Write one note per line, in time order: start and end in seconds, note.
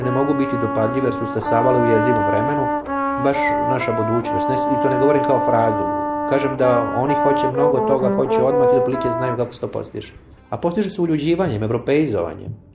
0.00 1.41 C#4
1.44 2.84 D4
2.85 3.32 C#4
3.32 3.78 D4
3.78 4.23 E4
4.23 6.58 D4
6.58 7.05 C#4
7.06 7.53 D4
7.53 7.74 B3
7.74 7.97 A3
8.00 8.24 G3
8.26 8.46 A3
8.46 8.91 B3
8.91 9.38 E4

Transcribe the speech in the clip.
i ne mogu biti dopadljive jer su stasavale u jezivom vremenu, baš naša budućnost. Ne, I to ne govorim kao frazu. Kažem da oni hoće mnogo toga, hoće odmah i doplike znaju kako se to postiže. A postiže se uljuđivanjem, evropeizovanjem,